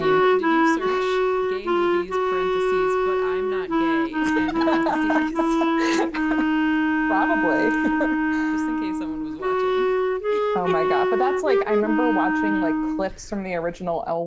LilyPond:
\new Staff \with { instrumentName = "clarinet" } { \time 4/4 \tempo 4 = 147 fis'4 e'4 fis'2 | f'4 fis'2.~ | fis'4 e'4 dis'4 e'4 | dis'4 e'2 dis'4~ |
dis'1~ | dis'2. fis'4~ | fis'4 gis'4 fis'2 | g'8 gis'8 dis'2. | }